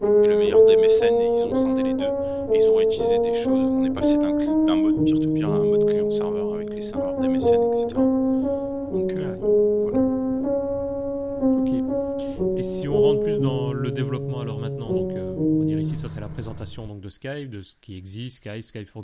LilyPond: \new Staff \with { instrumentName = "tuba" } { \time 4/4 \tempo 4 = 121 gis4 a4 ais4 c'4 | cis'4 a4 ais4 c'4 | d'4 dis'4 dis4 gis4~ | gis2 cis'8 c'8 ais4 |
c'4 cis'4 fis4 gis4 | c'4 cis'2 c'4 | cis'4 fis4 gis4 cis4~ | cis2 fis4 dis4 | }